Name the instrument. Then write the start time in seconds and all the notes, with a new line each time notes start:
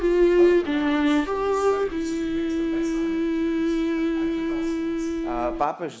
viola
0.00 F4
0.65 D4
1.26 G4
1.91 E4